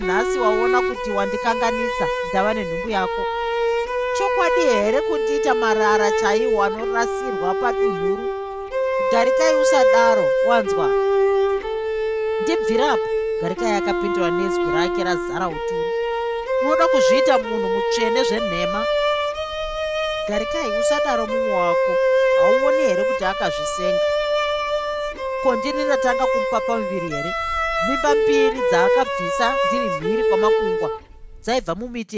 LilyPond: \new Staff \with { instrumentName = "violin" } { \time 4/4 \tempo 4 = 62 fis'4 b'2 ais'4 | b'4 a'2 g'4~ | g'4 c''2 g'4 | a'2 f'2 |
ais'4 c''4 ais'4 d''4 | dis''4 d''4 c''2 | d''2 c''2 | e''4 a'8 b'8 cis''4 a'4 | }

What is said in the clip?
nhasi waona kuti wandikanganisa ndava nenhumbu yako. Chokwadi here kundiita marara chaiwo anorasirwa padunhuru? Garikai usadaro wanzwa ndibvirapo garikai akapindura nezwi rake razara uturu. Unoda kuzviita munhu mutsvene zvenhema? Garikai usadaro mumwe wako. Hauoni here kuti akazvisenga? Ko ndini ndatanga kumupapa muviri here? Mimba mbiri dzaakabvisa ndiri mhiri kwamakungwa dzaibva mumiti